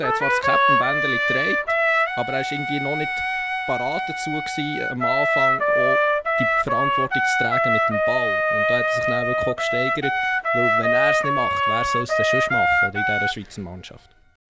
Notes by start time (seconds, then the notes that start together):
0.02 A4
0.20 B4
0.42 C#5
0.82 D5
1.66 E5
2.06 F#5
4.99 E5
5.59 D5
6.24 E5
6.67 C#5
7.10 F#5
7.50 E5
7.90 D#5
9.57 E5
10.01 F#5
10.44 E5
10.83 D#5
11.23 C#5
12.08 D#5
12.49 F5
12.94 F#5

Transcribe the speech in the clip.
Er hat zwar das Captain Bändeli gedreht, aber er war irgendwie noch nicht parat dazu gewesen, am Anfang auch die Verantwortung zu tragen mit dem Ball. Und da hat er sich dann wirklich auch gesteigert, weil wenn er es nicht macht, wer soll es denn schon machen oder in dieser Schweizer Mannschaft?